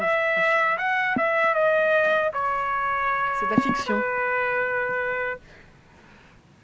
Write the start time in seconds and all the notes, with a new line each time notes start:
0.00 E5
0.77 F#5
1.17 E5
1.54 D#5
2.33 C#5
3.86 B4